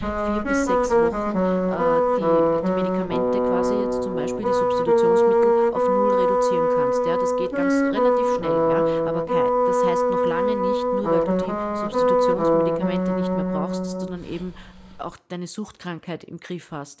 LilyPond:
\new Staff \with { instrumentName = "bassoon" } { \time 4/4 \tempo 4 = 136 gis4 cis'8 b8 ais8 gis8 fis4 | b4 e4 fis4 b,4~ | b,2 b4 ais4~ | ais4 b2.~ |
b4 cis'4 b4 e4~ | e4 b2.~ | b4 e8 fis8 gis4 b4 | e4 fis2. | }